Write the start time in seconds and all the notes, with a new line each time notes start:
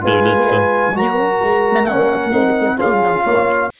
0.00 G#3 F4 B4 G#5
0.94 F#3 F#4 A#4 A#5
1.42 G#3
1.84 A#3 C#4 F#5
2.32 C4 D#4
2.76 C#4 F4 G#4 F5
3.23 A#3 C#5